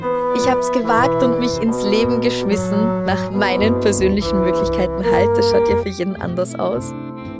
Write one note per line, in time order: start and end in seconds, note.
0.01 0.82 B3
0.82 1.65 E3
1.66 2.48 B2
2.48 3.31 F#3
3.31 4.14 B2
4.19 5.02 E3
5.02 5.83 A#3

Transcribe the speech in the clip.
Ich habe es gewagt und mich ins Leben geschmissen, nach meinen persönlichen Möglichkeiten halt. Das schaut ja für jeden anders aus.